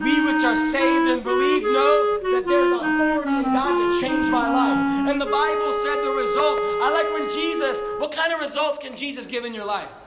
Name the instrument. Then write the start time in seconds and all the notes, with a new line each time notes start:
clarinet
0.00 D#4
0.76 E4
1.25 F#4
1.60 G#4
2.21 F#4
2.44 F4
2.79 D#4
3.22 C#4
3.41 C4
3.64 F4
4.04 D#4
4.40 C#4
5.23 G#4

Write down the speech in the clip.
We which are saved and believe know that there's authority in God to change my life. And the Bible said the result. I like when Jesus, what kind of results can Jesus give in your life?